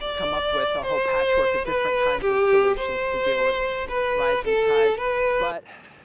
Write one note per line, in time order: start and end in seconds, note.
0.00 0.82 D5
0.82 1.64 C5
1.64 2.20 B4
2.21 2.76 G4
2.76 3.87 C5
3.88 4.44 B4
4.44 4.97 A4
4.97 5.52 B4